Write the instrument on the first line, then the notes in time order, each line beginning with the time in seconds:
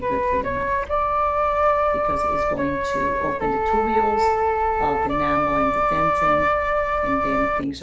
flute
0.00 B4
0.43 C#5
0.88 D5
2.56 C#5
3.40 A4
5.08 D5